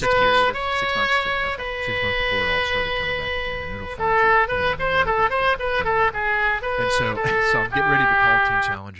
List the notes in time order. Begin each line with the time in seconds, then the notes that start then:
0.01 B4
0.53 C#5
1.58 B4
3.98 A4
4.48 B4
4.79 C5
5.05 A4
5.30 C5
5.59 B4
5.84 A4
6.13 G#4
6.62 B4
7.15 A4
7.71 G4